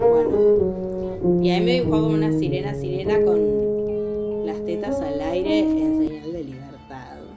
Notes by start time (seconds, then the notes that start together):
0.00 A#3
0.31 G#3
0.58 F#3
1.23 F3
1.83 D#3
2.44 C#3
3.05 G#3
4.86 C#4
5.44 D#4